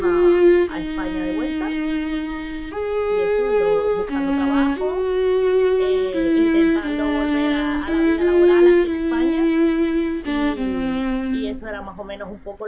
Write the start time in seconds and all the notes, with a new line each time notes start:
0.00 F4
0.68 D#4
2.71 G#4
4.08 C#4
4.76 F#4
6.13 E4
6.82 D4
7.87 E4
8.19 F4
8.86 E4
10.25 D4
10.56 C4